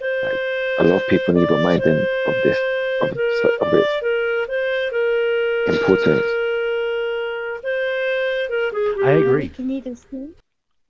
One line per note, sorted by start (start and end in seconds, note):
0.00 1.34 C5
1.34 1.78 D5
1.78 3.13 C5
3.14 3.58 A#4
3.58 4.02 D5
4.02 4.46 A#4
4.47 4.91 C5
4.91 7.60 A#4
7.63 8.49 C5
8.49 8.72 A#4
8.72 8.94 G#4
8.95 9.40 G4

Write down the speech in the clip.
like a lot of people need reminding of this of of its importance I agree we can either swim